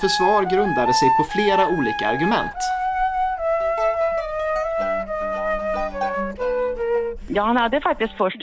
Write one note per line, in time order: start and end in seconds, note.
0.00 0.42 G#5
0.43 0.64 F#5
0.64 0.84 G#5
0.84 1.26 A5
1.28 1.47 G#5
1.47 1.67 A5
1.67 2.52 G#5
2.54 3.37 F#5
3.37 4.21 E5
4.21 4.63 D#5
4.63 5.05 E5
5.06 5.90 D#5
5.92 6.34 C#5
6.37 6.75 B4
6.75 7.18 A#4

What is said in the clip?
försvar grundade sig på flera olika argument. Ja, han hade faktiskt först